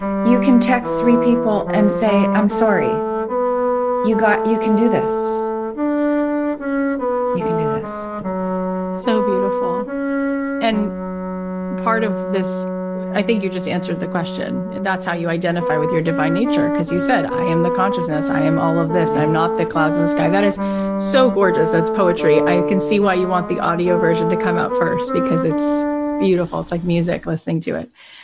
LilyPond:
\new Staff \with { instrumentName = "bassoon" } { \time 4/4 \tempo 4 = 73 g4 e4 f8 g8 a4 | b4 a2 d'4 | cis'8 b8 a8 gis8 fis4 b4 | cis'4 fis2.~ |
fis2. b8 cis'8 | d'8 cis'8 b4 cis'4 a4 | d'4 g4 a4 d4 | gis4 a4 b8 c'8 d'4 | }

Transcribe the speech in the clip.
You can text three people and say, I'm sorry. You got, you can do this. You can do this. So beautiful. And part of this, I think you just answered the question. And that's how you identify with your divine nature. Because you said, I am the consciousness. I am all of this. I'm not the clouds in the sky. That is so gorgeous. That's poetry. I can see why you want the audio version to come out first because it's beautiful. It's like music listening to it.